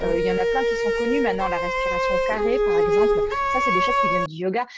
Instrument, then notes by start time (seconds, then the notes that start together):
viola
0.00 A#4
1.39 C5
2.35 G#4
3.31 C#5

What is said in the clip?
euh, il y en a plein qui sont connus maintenant la respiration au carré par exemple. Ça c'est des choses qui viennent du yoga.